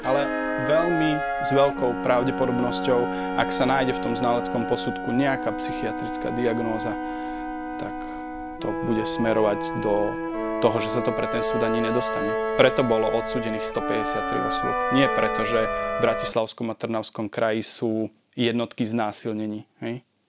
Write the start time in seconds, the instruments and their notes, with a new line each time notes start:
0.00 bassoon C4, clarinet D#4, oboe G#4
0.06 flute D#5
0.85 bassoon C#4, clarinet C#4, flute F5
1.74 bassoon F#3, oboe A#4, flute F#5
5.16 bassoon B3, clarinet D#4, oboe B4
8.57 bassoon E3, clarinet E4, flute G#5
10.29 bassoon A3, oboe C#5, flute E5
11.16 clarinet A4
13.74 bassoon D4, oboe D5, flute F#5
14.14 bassoon C#4
14.60 bassoon B3, clarinet B4
15.02 bassoon A3
15.43 bassoon G#3, flute E5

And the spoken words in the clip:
Ale veľmi s veľkou pravdepodobnosťou, ak sa nájde v tom znaleckom posudku nejaká psychiatrická diagnóza, tak to bude smerovať do toho, že sa to pre ten súd ani nedostane. Preto bolo odsudených 153 osôb. Nie preto, že v Bratislavskom a Trnavskom kraji sú jednotky znásilnení hej?